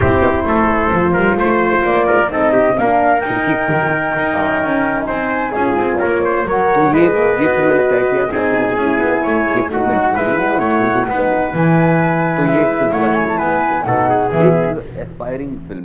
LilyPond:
<<
  \new Staff \with { instrumentName = "flute" } { \time 4/4 \tempo 4 = 130 c''1 | d''4 dis''4 f''4 g''4~ | g''2. gis''4~ | gis''4 cis''4 fis''4 dis''4~ |
dis''2 gis''2~ | gis''4 fis''4 e''8 fis''4.~ | fis''4 gis''2 e''4 | fis''8 gis''16 a''16 gis''4 fis''4 e''4 | }
  \new Staff \with { instrumentName = "trumpet" } { \time 4/4 g'4 a'4. ais'8 c''4~ | c''8 ais'8 a'8 g'8 ais'2~ | ais'2. c''4 | gis'4 ais'8 c''8 cis''4 b'4~ |
b'2 gis'2 | cis''4 fis'4 b'4 cis''4 | b'1 | cis''4 b'4 a'8 gis'4. | }
  \new Staff \with { instrumentName = "horn" } { \time 4/4 e'2 f'2~ | f'4 dis'4 d'4 dis'4~ | dis'1 | f'2 ais'4 gis'4 |
fis'2 dis'4 e'4~ | e'4 dis'4 e'2 | dis'4 e'2.~ | e'2 dis'4 b4 | }
  \new Staff \with { instrumentName = "double bass" } { \time 4/4 c'4 a4 f8 g8 a4 | ais4 c'4 ais4 dis'4 | dis4 dis'4 cis'4 c'4 | cis'8 c'8 ais4 fis4 gis8 ais8 |
b2 c'4 cis'8 b8 | a8 gis8 a8 fis8 gis4 a4 | b4 e2 gis4 | a4 b4 b,4 e4 | }
>>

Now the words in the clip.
पुर्जा खुल गया। एक एक एक, एक हल्की सी खिड़की खुल गई अंदरूनी तौर पर। तो ये ये फिर मैंने तय किया कि अब तो मुझे ज़िंदगी में ये फ़िल्में ढूंढनी है और ढूंढ ढूंढ कर देखनी है। तो ये एक सिलसिला शुरू हो गया उसके बाद। एक एस्पायरिंग फ़िल्म